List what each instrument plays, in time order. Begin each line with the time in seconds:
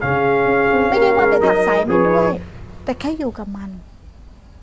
0.00 tuba C#3, trombone C#4, horn G#4, trumpet F5
0.45 tuba C#4
0.72 tuba C4
0.92 tuba A#3, horn A#4
1.17 tuba G#3
1.40 tuba F#3, trombone D#4, trumpet D#5
1.87 tuba F3, trombone G#4, horn B4, trumpet C#5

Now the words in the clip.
ไม่ได้ว่าไปผลักไสมันด้วยแต่แค่อยู่กับมัน